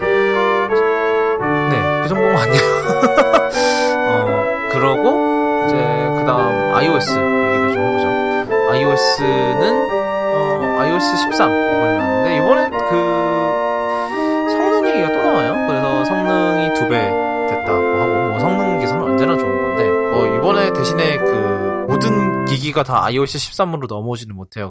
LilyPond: <<
  \new Staff \with { instrumentName = "trumpet" } { \time 4/4 \tempo 4 = 85 d''4 cis''4 d''4 e''4 | fis''4 g''8 fis''8 e''4 fis''4~ | fis''4 g''4 e''4 g''4 | a''4 ais''2 a''4 |
g''4 a''4 ais''2~ | ais''4 g''4 gis''4 g''4 | f''2. e''4~ | e''4 d''2 c''4 | }
  \new Staff \with { instrumentName = "horn" } { \time 4/4 ais'4 a'4. d''8 cis''8 b'8 | cis''4 b'4. a'4.~ | a'4 b'4 g'2 | c''4 ais'8 c''8 d''4 dis''8 f''8 |
ais'4 c''4 d''2 | dis''2. ais'4~ | ais'4 f'4 g'2 | a'2 g'8 f'8 e'4 | }
  \new Staff \with { instrumentName = "trombone" } { \time 4/4 g'8 f'8 e'4 fis'4 a'8 g'8 | fis'8 e'8 d'4 e'4 d'4~ | d'2 c'4 d'4 | e'8 fis'8 d'4 g'4. f'8 |
dis'2 f'2 | g'8 gis'8 ais'4 dis'2 | d'4 c'4 d'4 c'4~ | c'2 b4 g4 | }
  \new Staff \with { instrumentName = "tuba" } { \time 4/4 g4 a4 d4 a4 | ais4 b4 cis'4 d'4 | d4 g4 c'4 b4 | a4 g8 a8 g4 c'8 d'8 |
dis'8 d'16 dis'16 c'4 ais2 | dis'4. d'8 c'8 d'8 dis'4 | ais4 a4 b4 c'8 b8 | a8 g8 f4 g4 c4 | }
>>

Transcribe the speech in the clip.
네, 그 정도인 것 같네요. 어, 그러고, 이제, 그 다음, iOS 얘기를 좀 해보죠. iOS는, 어, iOS 13 이번에 나왔는데, 이번에 그, 성능 얘기가 또 나와요. 그래서 성능이 두 배 됐다고 하고, 뭐 성능 개선은 언제나 좋은 건데, 뭐 이번에 대신에 그 모든 기기가 다 iOS 13으로 넘어오지는 못해요.